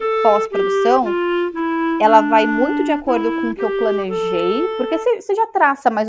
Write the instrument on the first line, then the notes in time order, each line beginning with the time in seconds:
clarinet
0.00 A4
0.50 G4
1.02 F4
1.52 E4
2.02 D4
3.04 E4
3.56 G4
4.08 A4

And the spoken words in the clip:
pós-produção, ela vai muito de acordo com o que eu planejei, porque você já traça mais